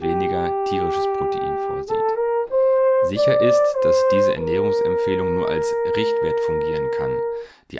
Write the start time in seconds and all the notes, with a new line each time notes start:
0.01 G4
1.88 A4
2.15 A#4
2.50 C5
3.15 D5
3.73 C5
4.37 A#4